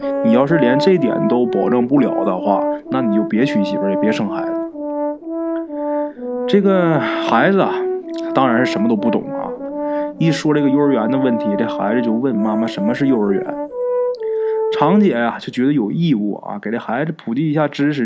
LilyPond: \new Staff \with { instrumentName = "horn" } { \time 4/4 \tempo 4 = 127 cis'4 d'4 e'4 fis'4 | e'4 d'4 e'4 d'4~ | d'4 e'4 d'4 e'4 | d'4 b4 e'2 |
fis'4 e'2 d'8 cis'8 | b16 cis'16 d'4 cis'8 d'2~ | d'2 e'4 d'8 e'8 | fis'8 d'8 b'4 a'2 | }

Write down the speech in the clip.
你要是连这点都保证不了的话，那你就别娶媳妇儿，也别生孩子。这个孩子啊，当然是什么都不懂啊。一说这个幼儿园的问题，这孩子就问妈妈：“什么是幼儿园？”常姐呀，就觉得有义务啊，给这孩子普及一下知识。